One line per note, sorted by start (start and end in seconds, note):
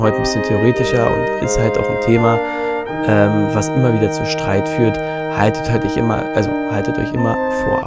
0.00 0.72 C4
0.00 2.14 D#4
0.00 0.34 G4
0.00 1.42 D#5
0.34 0.69 G#4
0.72 1.43 G3
0.72 1.42 A#4
1.42 2.14 G#3
1.42 2.13 C5
1.42 2.85 F5
2.13 2.88 A#3
2.13 2.85 D4
2.13 7.13 A#4
2.85 5.72 D#3
2.85 7.83 D#4
2.85 7.14 G5
5.72 6.43 D#4
6.43 7.13 D4
7.13 7.83 C4
7.13 7.83 C5
7.13 7.83 A5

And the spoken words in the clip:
heute ein bisschen theoretischer und ist halt auch ein Thema, ähm, was immer wieder zu Streit führt. Haltet euch immer, also haltet euch immer vor